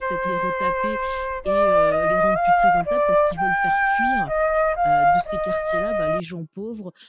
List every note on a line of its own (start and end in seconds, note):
0.00 1.43 C5
1.44 1.91 D5
1.91 2.35 D#5
2.35 2.83 F5
2.85 3.33 D5
3.37 4.27 G5
4.27 4.74 D#5
4.75 5.23 F5
5.25 6.20 D#5